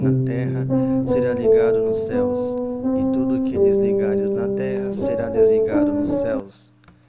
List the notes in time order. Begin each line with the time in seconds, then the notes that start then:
0.00 C3
0.69 C4
1.07 B3
1.42 A3
2.11 B3
2.82 C4
3.54 G3
5.00 C#4
5.34 A3
5.71 D4
6.08 C#4